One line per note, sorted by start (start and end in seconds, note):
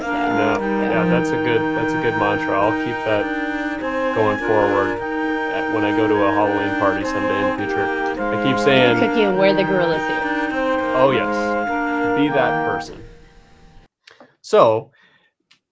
0.00 0.30 A#3
0.00 0.59 D4
0.00 3.80 A#4
0.00 0.58 F5
0.31 0.59 G#3
0.59 0.88 G3
0.59 4.37 D#4
0.59 3.80 G5
0.92 1.20 F3
1.20 2.62 D#3
2.62 3.21 D#4
3.21 3.79 D4
3.80 4.39 C4
3.80 4.38 C5
3.80 4.97 G#5
4.38 4.97 D4
4.38 4.97 F4
4.38 7.00 A#4
4.97 8.75 D#4
4.97 6.42 D#4
4.97 6.13 G5
6.13 6.42 G#5
6.42 7.00 D4
6.42 7.01 G5
7.00 7.59 C4
7.00 7.58 C5
7.00 7.57 G#5
7.57 8.17 A#3
7.57 8.15 G4
7.57 8.15 G5
8.15 8.76 G#3
8.15 8.73 C5
8.15 9.34 F5
8.75 9.34 A#3
8.75 9.33 D4
8.75 10.51 A#4
9.34 9.92 D#3
9.34 11.66 D#4
9.34 11.08 G5
9.95 10.22 D#4
10.22 10.50 D4
10.50 10.79 C4
10.50 11.66 C5
10.79 11.08 A#3
11.09 11.67 G#3
11.09 12.26 F5
11.66 12.26 A#3
11.66 12.24 D4
11.66 12.82 A#4
12.26 12.86 D#3
12.26 12.85 A#3
12.26 12.84 G5